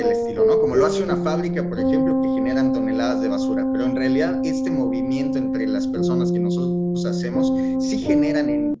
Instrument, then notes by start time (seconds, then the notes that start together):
tuba
0.00 A#3
0.36 A3
0.72 G3
1.06 F3
1.76 C4
5.95 F3
7.32 C4
8.05 D4